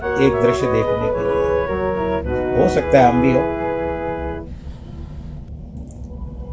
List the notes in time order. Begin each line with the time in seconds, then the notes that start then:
0.00 A#3 F#4 C#5 F#5
0.31 E5
0.59 B3 D#5
0.83 G#4 B4
0.99 A4
1.12 E3 G#4 C#5
1.66 F#3 F#4 A#4
1.96 E4
2.22 B2 D#4 F#4 B4
2.78 E3 E4 G#4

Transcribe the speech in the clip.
एक दृश्य देखने के लिए। हो सकता है हम भी हो।